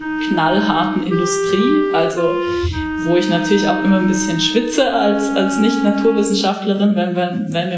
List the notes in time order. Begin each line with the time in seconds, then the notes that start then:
0.00 D#4
1.08 G4
2.14 F4
2.70 D#4
4.88 C#4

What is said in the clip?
knallharten Industrie, also wo ich natürlich auch immer ein bisschen schwitze als, als Nicht-Naturwissenschaftlerin, wenn, wenn, wenn, mir